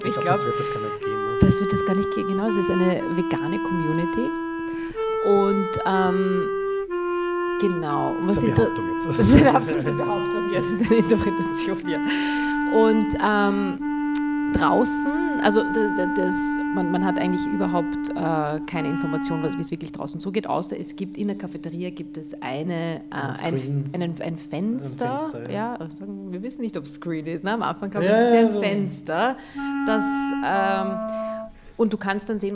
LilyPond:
\new Staff \with { instrumentName = "clarinet" } { \time 4/4 \tempo 4 = 61 gis'4 g'4. f'8 e'4~ | e'4 a'4 g'4 f'4 | e'2 f'4 e'4 | d'4. cis'8 d'2~ |
d'2. cis'4 | d'1~ | d'1~ | d'2 cis'4 a4 | }